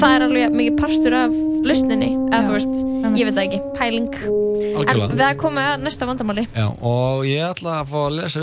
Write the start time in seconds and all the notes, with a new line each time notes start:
0.00 D4
0.83 D#4
1.70 C4
3.35 C#4
4.21 G#3
5.08 C#3